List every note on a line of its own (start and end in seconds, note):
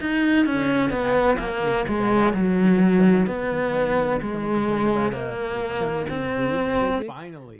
0.00 0.45 D#4
0.45 0.89 C#4
0.89 1.36 B3
1.38 1.85 A#3
1.87 2.33 G#3
2.33 3.26 F#3
3.26 4.20 B3
4.21 5.12 G#3
5.12 6.06 A#3
6.09 7.02 C4